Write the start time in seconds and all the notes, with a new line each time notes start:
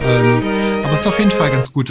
0.00 D#4 G4 A#4
0.41 G3 A#4 D#5
0.85 G#3 G#4 C5
1.02 A#3 C#5
1.23 G#3 C5
1.47 A#3